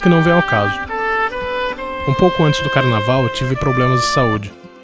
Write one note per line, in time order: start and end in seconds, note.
0.00 0.87 G4
0.88 1.30 A4
1.30 1.74 B4
1.76 3.53 C5
3.54 4.38 D5